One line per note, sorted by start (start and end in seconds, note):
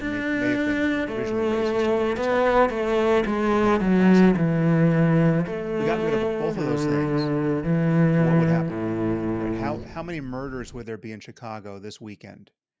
0.00 1.08 D4
1.08 2.16 A3
2.16 2.69 B3
2.69 3.24 A3
3.26 3.80 G#3
3.80 4.34 F#3
4.36 5.45 E3
5.46 6.55 A3
6.55 7.63 D3
7.63 8.69 E3
8.69 9.78 A2